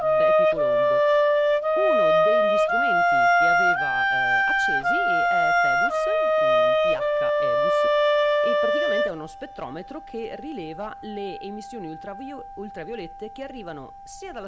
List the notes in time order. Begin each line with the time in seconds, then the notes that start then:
0.00 D#5
0.55 D5
1.62 D#5
2.68 F5
3.75 G5
4.82 F5
5.89 D#5
6.97 D5
9.09 G5